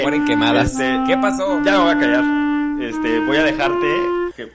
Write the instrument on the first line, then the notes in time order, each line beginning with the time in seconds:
clarinet
0.00 D4
0.70 C4
1.45 D4
2.88 D#4
3.59 F4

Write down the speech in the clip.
mueren quemadas. este, ¿Qué pasó? Ya me voy a callar. Este, voy a dejarte que,